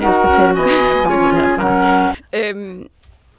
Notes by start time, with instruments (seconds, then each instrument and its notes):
0.00 bassoon D#4, clarinet F#4, oboe A#4, flute F#5
0.28 bassoon C#4
0.54 bassoon B3, oboe D#5, flute G#5
1.04 bassoon C#4, clarinet F4, oboe C#5
1.34 oboe G#4
1.58 bassoon F#3, clarinet C#4, oboe A#4, flute F#5